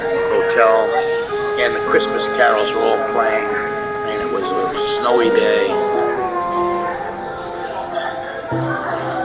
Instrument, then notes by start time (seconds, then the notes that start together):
trombone
0.00 A#4
1.28 G#4
4.41 F#4
4.75 G#4
5.08 A#4
5.69 G#4
6.17 F#4
6.32 F4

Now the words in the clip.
Hotel, and the Christmas carols were all playing, and it was a snowy day.